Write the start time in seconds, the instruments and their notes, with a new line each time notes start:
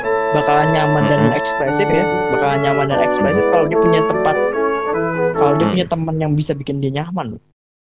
0.00 tuba A3, trombone E4, horn C#5, trumpet A5
1.65 tuba D3, trombone D4, horn A4, trumpet F#5
1.86 tuba E3
2.10 tuba F#3
2.29 tuba G3
2.48 tuba A3, trombone C#4, trumpet E5
2.71 horn G4
2.89 tuba B3, trombone D4, horn F#4, trumpet D5
3.30 tuba G#3, trombone B3, horn E4
3.68 trombone A3, tuba A3, trumpet C#5
4.09 tuba F#3, horn F#4, trumpet D5
4.33 tuba G#3, trombone B3
4.52 tuba A3, trombone C#4, horn E4, trumpet C#5
4.74 horn A4
4.86 tuba E3, trombone D4
4.93 trombone E4, trumpet B4
5.13 trombone B3, horn G#4
5.33 tuba A3, trombone C#4, horn E4, trumpet A4